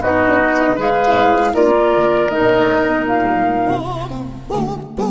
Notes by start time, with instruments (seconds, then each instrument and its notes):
0.00 bassoon B3, clarinet D#4, oboe F#4, flute D#5
0.75 bassoon G#3, clarinet G#4, oboe B4, flute F5
1.53 bassoon A#3, clarinet F4, oboe A#4, flute D5
2.28 bassoon D#3, clarinet D#4, flute D#5
3.04 bassoon A#2, flute F5